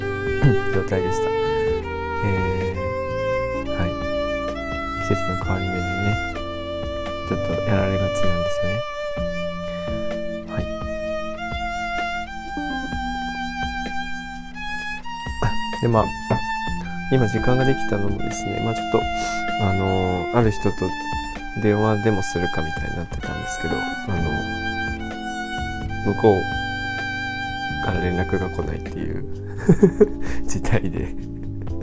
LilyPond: \new Staff \with { instrumentName = "violin" } { \time 4/4 \tempo 4 = 66 g'4 a'4 ais'4 c''4 | d''4 e''4 f''4 d''4~ | d''2.~ d''8 dis''8~ | dis''8 f''4 g''2~ g''8 |
gis''8 ais''4 a''4 g''4. | f''2~ f''8 a''4 g''8~ | g''4. fis''4 g''4 fis''8~ | fis''8 g''2.~ g''8 | }